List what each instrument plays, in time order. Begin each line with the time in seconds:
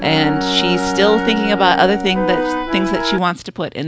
0.00 bassoon F#3, clarinet C#4, oboe A#4, flute F#5
2.12 bassoon B3, clarinet D#4, oboe B4
2.65 bassoon E4, clarinet E4, flute G#5
2.92 oboe A#4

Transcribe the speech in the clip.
And she's still thinking about other thing that things that she wants to put in